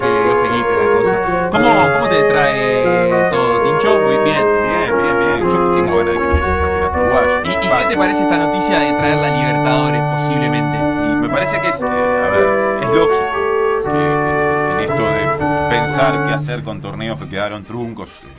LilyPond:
<<
  \new Staff \with { instrumentName = "trumpet" } { \time 4/4 \tempo 4 = 117 cis''2. f''4 | dis''4. f''8 dis''8 cis''4.~ | cis''8 c''4 ais'4 gis'4 cis''8~ | cis''4. d''4 e''4 fis''8~ |
fis''1~ | fis''2 e''4 d''4~ | d''4 cis''2 d''4~ | d''4 e''4 fis''2 | }
  \new Staff \with { instrumentName = "horn" } { \time 4/4 gis'4 ais'4. c''8 cis''4~ | cis''4 c''4. ais'4.~ | ais'8 gis'4 f'2~ f'8~ | f'8 ais'4 b'4 a'4.~ |
a'1~ | a'2. b'4~ | b'4 a'2.~ | a'1 | }
  \new Staff \with { instrumentName = "trombone" } { \time 4/4 f'2 fis'4 gis'4~ | gis'2 fis'8 f'4 dis'8~ | dis'4. cis'4 c'4 ais8 | cis'8 fis'2 e'4 d'8~ |
d'1~ | d'2 e'4 fis'4 | e'4. fis'8 g'4 fis'4~ | fis'4 e'4 d'4 cis'4 | }
  \new Staff \with { instrumentName = "tuba" } { \time 4/4 cis'8 b8 ais8 gis8 fis8 f8 dis8 cis8 | gis4. f4 ais8 gis8 g8~ | g8 gis4 ais4 f4 ais8~ | ais8 fis4 b4 cis'4 d'8~ |
d'4. d2~ d8~ | d4 d'4 cis'4 b4 | g4 a2 d4~ | d4 cis4 d2 | }
>>